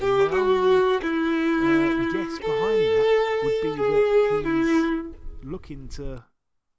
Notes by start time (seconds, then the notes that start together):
0.00 G4
0.32 F#4
1.02 E4
2.41 A4
3.76 G#4
4.44 E4